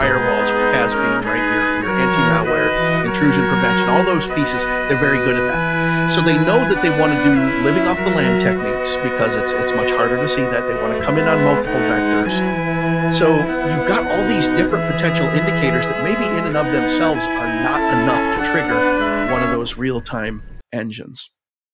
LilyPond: <<
  \new Staff \with { instrumentName = "trumpet" } { \time 4/4 \tempo 4 = 98 gis'4. ais'8 b'4 cis''4 | dis''4 cis''2 dis''4~ | dis''4 gis''2 fis''4 | e''2 dis''2~ |
dis''2 e''4 fis''4 | gis''2 fis''2 | e''2. fis''4 | gis''4 a''8 gis''8 fis''4 e''4 | }
  \new Staff \with { instrumentName = "oboe" } { \time 4/4 dis'2 gis'4 ais'4 | b'4 ais'2 b'4~ | b'1~ | b'4 ais'4 b'2~ |
b'1~ | b'1~ | b'1~ | b'4 a'4. b'4 cis''8 | }
  \new Staff \with { instrumentName = "cello" } { \time 4/4 b4. cis'8 dis'4 fis'4~ | fis'1~ | fis'4 e'2 d'4 | e'4 fis'2.~ |
fis'2 b4 dis'4 | e'2. dis'4 | gis'2. dis'4 | e'2 d'4. cis'8 | }
  \new Staff \with { instrumentName = "cello" } { \time 4/4 gis2. fis8 e8 | dis8 e8 fis2 b4 | b,4 e2 b4 | cis'4 fis4 b2~ |
b4. a8 gis4 a8 gis8 | fis8 e4. b4 b,4 | e2 gis4 b4 | e'8 dis'8 cis'4 d'8 b8 gis8 ais8 | }
>>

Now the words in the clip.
firewalls, your CASB, right? Your your anti-malware, intrusion prevention, all those pieces, they're very good at that. So they know that they want to do living off the land techniques because it's it's much harder to see that. They want to come in on multiple vectors so you've got all these different potential indicators that maybe in and of themselves are not enough to trigger one of those real time engines.